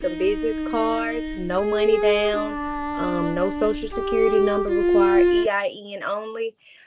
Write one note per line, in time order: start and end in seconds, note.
0.02 1.58 D#4
1.58 2.33 G#4
2.33 3.89 D4
3.91 4.68 G4
4.68 5.45 F4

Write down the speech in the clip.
some business cards, no money down, um, no social security number required, EIN only.